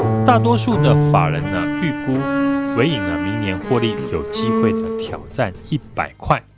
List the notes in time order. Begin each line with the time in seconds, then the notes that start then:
0.00 A2
0.73 D3
1.42 D4
2.17 C#4
2.89 D4
3.61 G#3
4.33 A3